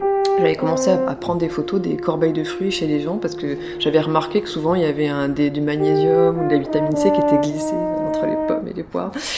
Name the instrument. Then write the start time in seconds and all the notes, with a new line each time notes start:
horn
0.00 G4
0.59 C4
1.16 F4
5.76 G4
6.34 F4
6.66 D#4
6.92 D4
7.48 D#4